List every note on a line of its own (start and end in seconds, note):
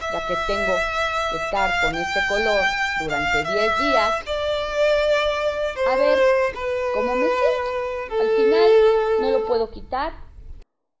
0.00 1.54 E5
1.55 1.92 F5
1.92 3.08 G5
3.09 3.44 F5
3.44 4.21 E5
4.26 5.75 D5
5.75 6.52 C5
6.55 8.08 B4
8.09 9.63 A4